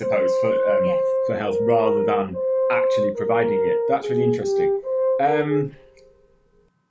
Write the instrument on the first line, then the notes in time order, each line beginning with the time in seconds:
horn
0.00 C5
1.43 A#4
2.33 C5
3.14 A#4
4.00 G#4
4.40 G4
4.82 C5
5.26 A#4
5.47 G#4